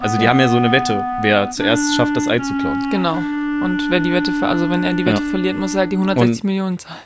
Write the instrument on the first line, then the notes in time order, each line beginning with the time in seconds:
clarinet
0.00 B3
1.57 D4
2.35 C#4
3.10 D4